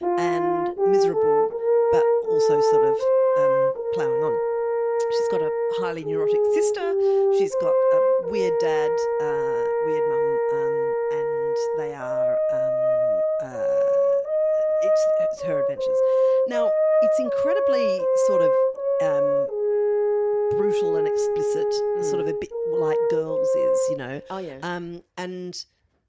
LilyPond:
\new Staff \with { instrumentName = "horn" } { \time 4/4 \tempo 4 = 80 f'4 g'8 a'8 ais'4 a'4 | c''4 ais'2. | gis'4 g'4 c''4 ais'4~ | ais'1 |
dis''2 cis''4 dis''4~ | dis''8 cis''8 c''4 dis''4 cis''4 | c''4 cis''4 gis'2~ | gis'2 ais'4 c''4 | }